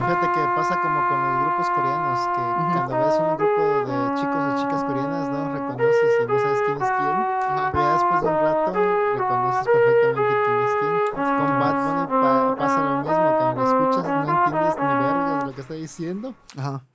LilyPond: \new Staff \with { instrumentName = "trombone" } { \time 4/4 \tempo 4 = 124 f'1~ | f'2 dis'4 gis'4 | cis'1 | ais'4 gis'4 fis'2 |
f'4 dis'4 gis'4 fis'4 | ais'4 gis'2 cis'4~ | cis'4 c'4 cis'4 dis'4 | c'4 cis'8 f'8 dis'8 cis'4. | }